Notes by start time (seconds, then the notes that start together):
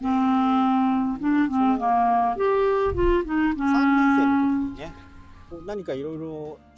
0.00 C4
1.19 D4
1.48 C4
1.77 A#3
2.36 G4
2.94 F4
3.24 D#4
3.55 C#4